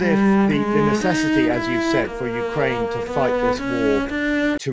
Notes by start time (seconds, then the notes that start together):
0.00 G3
0.52 G#3
1.01 D#4
1.54 E4
2.05 A#3
3.06 B3
3.57 C#4
4.09 D4